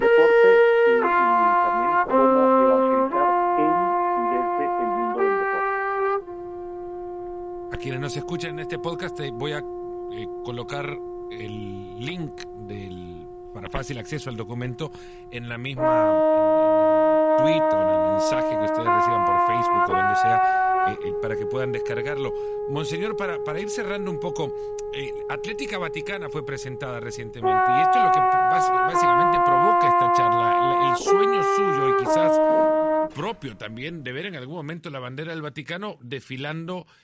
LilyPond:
\new Staff \with { instrumentName = "trombone" } { \time 4/4 \tempo 4 = 58 ais'4 f'4 c'4 f'4~ | f'4 g'4 f'2~ | f'1~ | f'2.~ f'16 dis'8.~ |
dis'2~ dis'16 f'4 fis'8.~ | fis'16 gis'2.~ gis'8.~ | gis'2~ gis'8 fis'4. | f'2 g'4 dis'4 | }